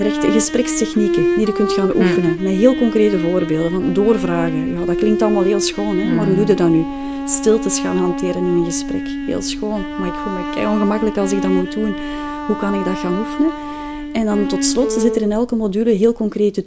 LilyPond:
\new Staff \with { instrumentName = "viola" } { \time 4/4 \tempo 4 = 126 d'4 dis'4 f'4 g'4 | f'4 dis'2. | c'2 f'2 | dis'4 cis'2.~ |
cis'1~ | cis'8 d'2. cis'8~ | cis'8 d'2.~ d'8~ | d'2 cis'4 a4 | }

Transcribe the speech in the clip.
er echt gesprekstechnieken die je kunt gaan oefenen. Met heel concrete voorbeelden van doorvragen. Ja, dat klinkt allemaal heel schoon, hè? maar hoe doe je dat nu? Stiltes gaan hanteren in een gesprek. Heel schoon, maar ik voel me kei ongemakkelijk als ik dat moet doen. Hoe kan ik dat gaan oefenen? En dan tot slot zit er in elke module heel concrete